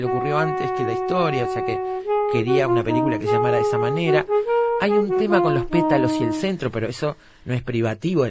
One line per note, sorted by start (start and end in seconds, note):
0.00 2.03 F#4
2.03 2.43 G#4
2.43 2.62 F#4
2.62 2.83 F4
2.84 3.22 D#4
3.22 4.02 G#4
4.02 4.23 F#4
4.27 4.43 G#4
4.43 4.84 A#4
4.86 5.05 G#4
5.05 5.25 F#4
5.25 5.65 F4
5.68 6.49 D#4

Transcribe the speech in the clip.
le ocurrió antes que la historia, o sea que quería una película que se llamara de esa manera. Hay un tema con los pétalos y el centro, pero eso no es privativo de